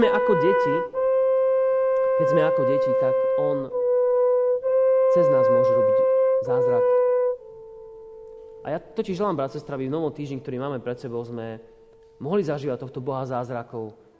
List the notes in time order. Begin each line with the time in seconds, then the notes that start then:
0.00 B4
0.93 C5
3.70 B4
4.62 C5
6.45 B4
7.38 A4